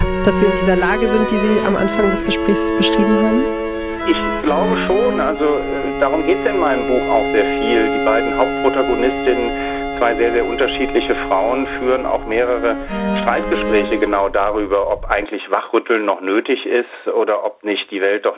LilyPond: <<
  \new Staff \with { instrumentName = "violin" } { \time 4/4 \tempo 4 = 135 cis''2 dis''2 | e''4 cis''2.~ | cis''4 e''4 dis''2 | f''1~ |
f''1~ | f''1~ | f''1~ | f''4 dis''4 c''2 | }
  \new Staff \with { instrumentName = "violin" } { \time 4/4 ais'2 b'2~ | b'4 a'2.~ | a'4 b'4 a'4 gis'4~ | gis'1~ |
gis'1~ | gis'1~ | gis'1~ | gis'4 ais'4 gis'2 | }
  \new Staff \with { instrumentName = "viola" } { \time 4/4 fis'1 | e'1~ | e'2 cis'4 c'4 | cis'1~ |
cis'1~ | cis'1~ | cis'1~ | cis'4 ais4 dis'2 | }
  \new Staff \with { instrumentName = "cello" } { \time 4/4 fis2 b4 a4 | gis4 a2.~ | a4 gis4 fis4 gis4 | cis1~ |
cis1~ | cis1~ | cis1 | cis'4 g4 gis2 | }
>>